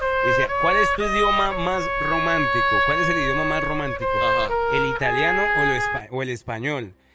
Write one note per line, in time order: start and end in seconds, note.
0.00 0.47 C5
0.47 0.97 C#5
0.98 1.48 D#5
1.50 4.00 C#5
4.00 4.49 C5
4.49 4.99 A#4
5.00 6.00 G#4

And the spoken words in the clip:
Decía, ¿cuál es tu idioma más romántico? ¿Cuál es el idioma más romántico? ¿El italiano o, lo espa- o el español?